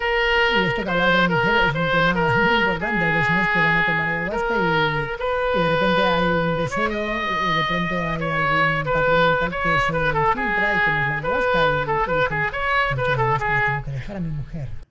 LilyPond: \new Staff \with { instrumentName = "oboe" } { \time 4/4 \tempo 4 = 139 ais'2 c''4 ais'4 | c''4 ais'4. gis'4.~ | gis'2 ais'2 | b'2.~ b'8 cis''8 |
dis''2. cis''4~ | cis''8 b'4. cis''4 b'8 a'8 | gis'2 b'4. a'8 | b'8 gis'8 cis''4 b'8 a'8 gis'4 | }